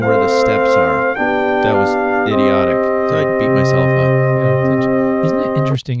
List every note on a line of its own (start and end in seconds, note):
0.00 1.17 A3
0.00 1.15 C4
0.00 1.15 C5
0.00 1.15 F5
1.15 2.31 B3
1.15 2.29 D4
1.15 5.75 G4
1.15 1.73 G5
1.74 2.30 F5
2.29 5.75 C4
2.29 3.46 C4
2.29 5.75 D#5
3.46 4.61 C3
4.62 5.75 C4